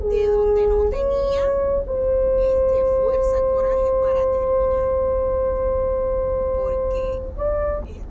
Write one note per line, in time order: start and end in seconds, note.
0.00 0.92 G#4
0.92 1.84 C#5
1.86 7.36 C5
7.36 7.83 D5